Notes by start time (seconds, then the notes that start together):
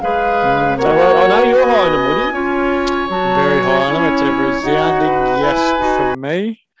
0.00 G#3 G#4 B4 F5
0.76 A#3 F#4 C#5 F#5
1.54 B3 D#5 G#5
2.30 C#4 F4 C#5
3.08 F#3 F#4 A5
3.45 G#5
3.86 C#4 E4
4.60 D#4 F#4 F#5
5.04 B4
5.38 E4 G#5
5.78 D#4 F#4